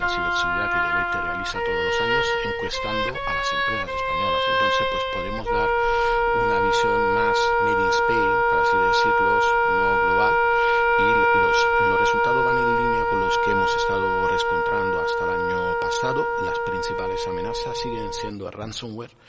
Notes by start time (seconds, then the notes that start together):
0.00 F4
1.53 A#4
2.72 C5
3.14 C#5
3.86 C5
5.45 A#4